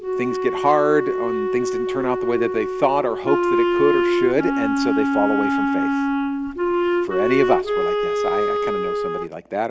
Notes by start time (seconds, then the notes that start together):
0.00 F#4
3.24 F4
4.35 C#4
6.55 F4
7.07 F#4
7.63 G#4